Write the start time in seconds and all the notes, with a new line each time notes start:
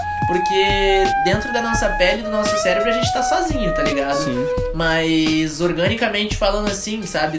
0.00 G#5
0.87 G5
1.30 G#5
2.21 D#5
2.61 E5
3.04 F#5
3.50 D#5
3.91 C#5
4.33 B4